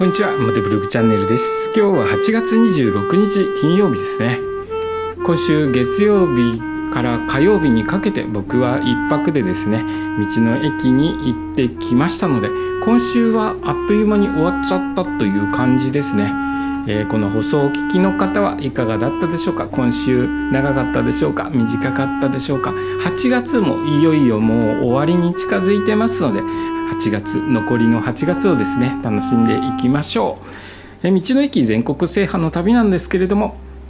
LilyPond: \new Staff \with { instrumentName = "clarinet" } { \time 4/4 \tempo 4 = 64 g'4 a'4 g'8 fis'8 g'4~ | g'4 a'8 f'8 g'8 f'8 dis'4~ | dis'4 d'4 dis'2~ | dis'8 e'8 fis'4. f'8 cis'4 |
d'4 cis'4 d'2 | e'4 d'2 cis'4 | fis'4 e'4 d'8 e'8 fis'4 | e'4 dis'4 cis'4 c'4 | }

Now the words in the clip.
こんにちは、モテブログチャンネルです。今日は8月26日金曜日ですね。今週月曜日から火曜日にかけて僕は1泊でですね、道の駅に行ってきましたので、今週はあっという間に終わっちゃったという感じですね。えー、この放送をお聞きの方はいかがだったでしょうか？今週長かったでしょうか？短かったでしょうか？8月もいよいよもう終わりに近づいてますので 8月残りの8月をですね楽しんでいきましょ う、え、道の駅全国制覇の旅なんですけれども